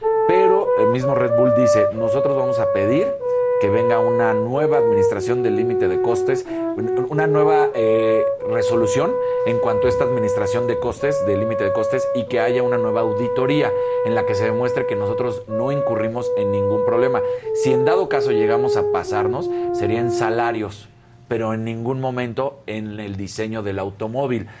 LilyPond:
\new Staff \with { instrumentName = "horn" } { \time 4/4 \tempo 4 = 93 a'4 b'8 cis''8 d''4 cis''4~ | cis''4 b'2 ais'4 | fis'2 e'8 fis'8 gis'4 | cis''4 b'2.~ |
b'4 cis''2 b'4~ | b'1 | cis''4 b'2 a'4 | gis'4. fis'8 f'2 | }